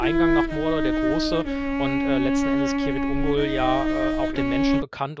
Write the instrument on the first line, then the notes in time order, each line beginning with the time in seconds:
viola
0.00 E4
0.48 D#4
1.44 C#4
3.37 D#4
4.35 C#4